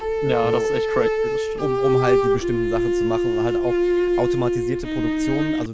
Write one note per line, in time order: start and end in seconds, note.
0.00 1.58 A4
1.58 2.39 G4
2.41 4.84 F4
4.84 5.65 D#4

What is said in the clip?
Ja, so, das ist echt crazy, das stimmt. Um, um halt die bestimmten Sachen zu machen und halt auch automatisierte Produktionen. Also